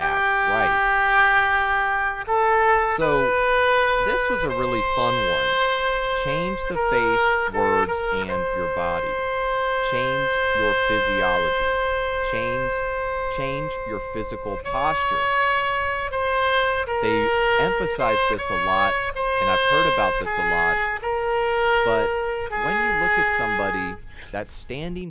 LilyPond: \new Staff \with { instrumentName = "oboe" } { \time 4/4 \tempo 4 = 80 g'2. a'4 | b'2 c''2~ | c''4 ais'4 a'8 ais'8 c''4~ | c''1~ |
c''2.~ c''8 cis''8~ | cis''4. c''4 ais'4. | c''8 cis''4 c''4. gis'4 | ais'2 gis'2 | }